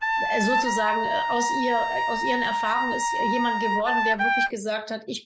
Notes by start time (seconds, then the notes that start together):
0.00 A5
0.64 A#5
3.85 A5
4.18 G5